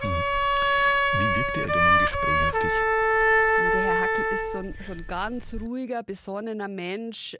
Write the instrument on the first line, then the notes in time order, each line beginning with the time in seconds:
oboe
0.00 C#5
1.67 D5
2.11 C#5
2.52 A4